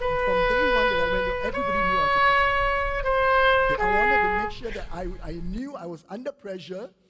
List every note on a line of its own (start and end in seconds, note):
0.00 1.52 B4
1.53 3.03 C#5
3.03 3.78 C5
3.78 4.54 G#4